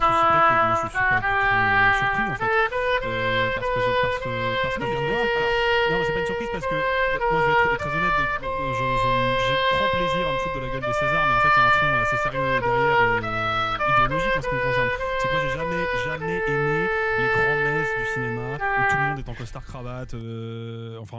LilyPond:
\new Staff \with { instrumentName = "oboe" } { \time 4/4 \tempo 4 = 100 e'4. fis'8 g'2 | a'8 b'8 c''4 b'4 c''4 | ais'2. c''4 | ais'4 d''4 c''2~ |
c''2 d''2~ | d''8 c''8 ais'4 e''4 d''8 c''8 | b'4 c''4 b'4 a'4~ | a'2. g'4 | }